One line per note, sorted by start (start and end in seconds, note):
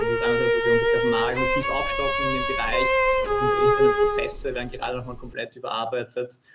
0.00 1.35 A#4
1.35 1.62 C5
1.62 2.70 C#5
2.71 3.25 C5
3.25 4.33 G#4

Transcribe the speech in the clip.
Also das ist einerseits, dass wir unser Personal massiv aufstocken in dem Bereich, auch unsere internen Prozesse werden gerade nochmal komplett überarbeitet.